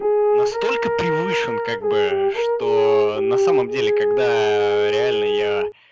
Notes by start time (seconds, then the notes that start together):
0.00 G#4
0.51 A#4
1.81 G#4
2.07 G4
2.35 A#4
2.60 G#4
3.14 G4
3.66 G#4